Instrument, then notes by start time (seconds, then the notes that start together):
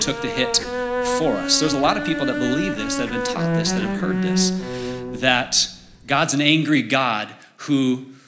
cello
0.00 A#3
0.63 B3
1.22 C#4
1.86 D4
2.77 C#4
3.09 B3
3.36 E3
3.65 F#3
3.83 G3
4.00 F#3
4.60 B2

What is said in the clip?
took the hit for us. There's a lot of people that believe this, that have been taught this, that have heard this, that God's an angry God who,